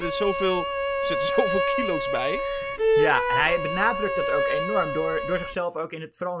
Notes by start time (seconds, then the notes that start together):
0.00 C#5
2.78 A4
3.10 B4
3.46 C#5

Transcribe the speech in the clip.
Er, is zoveel, er zitten zoveel kilo's bij. Ja, en hij benadrukt dat ook enorm door, door zichzelf ook in het, vooral in